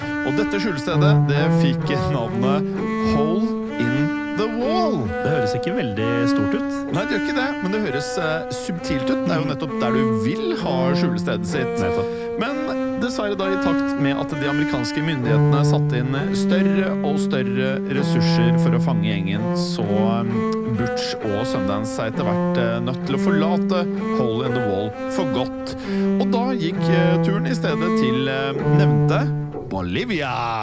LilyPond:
\new Staff \with { instrumentName = "double bass" } { \time 4/4 \tempo 4 = 65 d'4 d8 e8 fis8 g8 a4 | d'4 a8 b4 cis'4 d'8~ | d'8 b4 c'4 a4 f8~ | f8 ais4 c'4 cis'4 d'8~ |
d'8 d4 g2 e8~ | e4 f8 g8 a8 b8 c'4 | f4 g4 a8 b8 c'4 | g4 e4 a4 d4 | }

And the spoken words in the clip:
Og dette skjulestedet det fikk navnet Hole in the Wall. Det høres ikke veldig stort ut. Nei, det gjør ikke det, men det høres uh, subtilt ut. Det er jo nettopp der du vil ha skjulestedet sitt. Nettopp. Men dessverre da i takt med at de amerikanske myndighetene satte inn større og større ressurser for å fange gjengen, så um, Butch og Sundance seg etter hvert uh, nødt til å forlate Hole in the Wall for godt. Og da gikk uh, turen i stedet til eh, nevnte Bolivia.